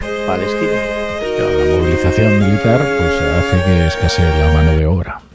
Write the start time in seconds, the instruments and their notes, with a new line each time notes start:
0.01 cello G#3, viola G#4, violin C5 D#5
1.19 cello D#4, viola F#4, violin A#4
1.81 violin C5
2.40 cello C#4, viola G#4, violin C#5 F5
3.56 cello A#3, viola A#4, violin G5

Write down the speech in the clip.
palestinos. Claro, la movilización militar pues hace que escasee la mano de obra.